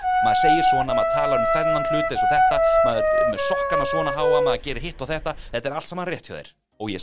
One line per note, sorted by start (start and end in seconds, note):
0.00 0.83 F#5
0.86 2.11 E5
2.12 2.50 F#5
2.50 2.91 E5
2.92 3.34 D#5
3.35 4.18 C#5
4.18 4.59 B4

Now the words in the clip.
maður segir svona, maður talar um þennan hluti eins og þetta, maður með sokkana svona háa, maður gerir hitt og þetta, þetta er allt saman rétt hjá þér og ég